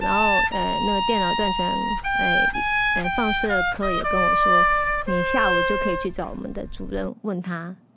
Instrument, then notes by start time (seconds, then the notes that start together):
oboe
0.00 A5
0.51 A#5
2.03 G5
2.53 G#5
3.03 G5
3.48 F5
3.81 D#5
4.03 D5
5.06 C5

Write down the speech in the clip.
然后呃那个电脑断层，哎。嗯，放射科也跟我说，你下午就可以去找我们的主任问他